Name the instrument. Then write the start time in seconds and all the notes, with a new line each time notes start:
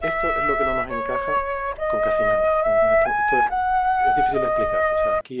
flute
0.01 E5
0.88 C#5
1.77 D#5
2.62 E5
3.05 G#5
3.49 F#5
4.33 D#5